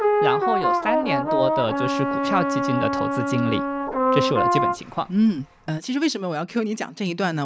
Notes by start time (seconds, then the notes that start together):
0.00 G#4
0.41 F#4
0.62 F4
0.83 D#4
1.05 C#4
1.25 D#4
1.68 C#4
3.92 C4
4.34 F4